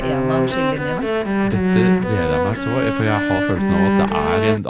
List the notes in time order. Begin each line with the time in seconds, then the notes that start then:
0.00 C3
0.50 C4
0.77 B3
1.01 A3
1.25 G3
1.53 F#3
2.02 B3
2.55 C#4
3.04 D4
3.57 G3
4.08 A3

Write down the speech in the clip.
én av skillelinjene. Dette gleder jeg meg så, for jeg har følelsen av at, en,